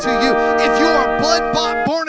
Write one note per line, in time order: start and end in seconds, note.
0.00 1.87 D#3
0.00 1.87 A#3
0.00 1.62 G4
0.00 1.61 D#5
1.62 1.87 G#4
1.62 1.87 F5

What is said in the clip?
to you. If you are a blood bought, born